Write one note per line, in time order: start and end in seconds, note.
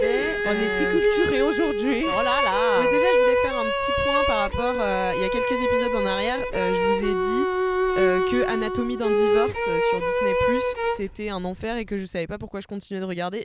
0.00 2.00 G#4
2.02 2.52 C#5
2.52 3.48 B4
3.48 4.48 C#5
4.51 6.51 B4
6.52 7.01 A#4
7.01 9.01 F#4
9.01 9.51 G#4
9.54 9.99 A#4
9.99 10.74 B4
10.75 11.00 A#4